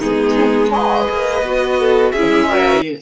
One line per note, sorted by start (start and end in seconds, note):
0.00 1.08 G#3
0.00 0.72 B3
0.00 0.71 D#4
0.00 0.71 G#4
0.72 1.43 G#4
0.72 1.79 B4
0.72 2.11 D#5
1.09 1.41 A#3
1.41 2.12 B3
1.41 2.15 F#4
1.79 2.12 A4
2.11 2.82 C#4
2.11 2.49 E4
2.11 2.47 G#4
2.11 2.82 E5
2.49 2.82 F#4
2.49 2.82 A#4